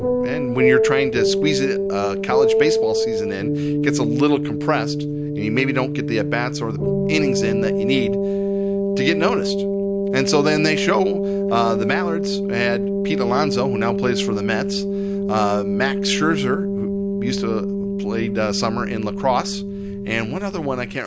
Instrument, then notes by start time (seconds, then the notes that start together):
tuba
0.00 B3
0.57 A3
1.14 G3
2.27 A3
3.39 D3
6.80 G3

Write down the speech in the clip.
And when you're trying to squeeze a uh, college baseball season in, it gets a little compressed, and you maybe don't get the at bats or the innings in that you need to get noticed. And so then they show uh, the Mallards had Pete Alonso, who now plays for the Mets uh, Max Scherzer, who used to played uh, summer in La Crosse, and one other one I can't.